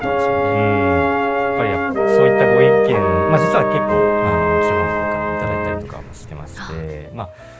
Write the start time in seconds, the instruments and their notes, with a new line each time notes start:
0.00 tuba C#4, trombone C#4, horn G#4, trumpet F5
1.93 tuba G3, trombone A#3, horn A#4, trumpet D#5
2.91 trombone D#4, trumpet C#5
3.87 tuba G#3, horn G#4, trumpet C5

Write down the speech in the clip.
たんですようね。ん。やっぱりそういったご意見、まあ、実は結構あの地方の方からもいただいたりとかもしてまして、まあ、